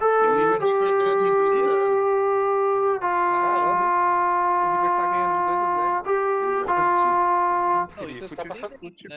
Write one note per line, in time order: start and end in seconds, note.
0.00 0.60 A4
0.60 3.01 G4
3.01 6.04 F4
6.05 6.65 G4
6.67 7.88 F4